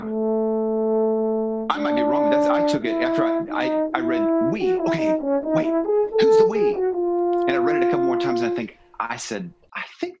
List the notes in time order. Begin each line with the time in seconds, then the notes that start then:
0.00 A3
1.74 D4
2.81 E4
3.47 D#4
3.92 E4
4.59 F#4
4.78 E4
4.97 D#4
5.20 C#4
5.43 D#4
5.63 E4
5.84 G#4
6.11 A4
6.52 G#4
6.74 F#4
6.93 F4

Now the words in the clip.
Um, I might be wrong, but that's I took it after I, I I read we. Okay, wait, who's the we? And I read it a couple more times and I think I said, I think